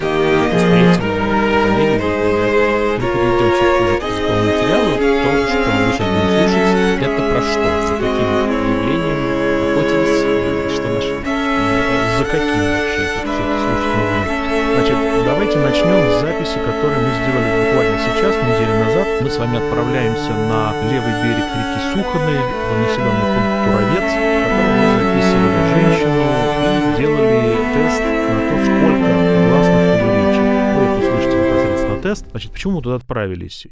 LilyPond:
<<
  \new Staff \with { instrumentName = "violin" } { \time 4/4 \tempo 4 = 60 dis''4 ais'4 c''4 cis''4 | dis''4 f''4 dis''8 e''16 fis''16 e''4 | dis''8 cis''2~ cis''8. e''8.~ | e''16 fis''4 e''2 d''8.~ |
d''16 e''2. fis''8.~ | fis''2. e''4~ | e''2 fis''4 e''4~ | e''4 d''2 c''4 | }
  \new Staff \with { instrumentName = "violin" } { \time 4/4 g'8 gis'8 ais'4 gis'4 ais'4 | gis'2 a'4 gis'4 | fis'8 e'2~ e'8. a'8.~ | a'4~ a'16 b'4 a'4. gis'16~ |
gis'16 a'2.~ a'8.~ | a'2 b'2 | a'1 | e'4 a'4 g'2 | }
  \new Staff \with { instrumentName = "viola" } { \time 4/4 ais4 dis'2 f'4 | dis'4 cis'8 c'8 cis'2 | c'4 gis2~ gis16 cis'8.~ | cis'16 d'2 cis'4 d'8.~ |
d'16 cis'2. d'8.~ | d'1 | cis'8 b8 cis'4 d'4 a8 b8 | c'2 b4 e'4 | }
  \new Staff \with { instrumentName = "cello" } { \time 4/4 dis8 f8 g4 gis4 ais4 | c'4 cis'4 fis4 gis4~ | gis4 cis2~ cis16 cis'8.~ | cis'16 d'4 gis4 a4 b8.~ |
b16 a2. d8.~ | d4 d'8 cis'8 b8 a8 g4 | a8 g8 fis8 e8 d4 a4~ | a8 g8 f4 g4 c4 | }
>>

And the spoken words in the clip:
Вот где-то с третьего и помедленнее тогда я понял. Мы перейдем все-таки уже к языковому материалу. То, что мы сейчас будем слушать, это про что? За каким явлением охотились и что нашли? Э, за каким вообще тут все это слушать мы будем? Значит, давайте начнем с записи, которую мы сделали буквально сейчас, неделю назад. Мы с вами отправляемся на левый берег реки Суханы, в населенный пункт Туровец, в котором мы записывали женщину и делали тест на то, сколько гласных в ее речи. Вы это услышите непосредственно тест. Значит, почему мы туда отправились?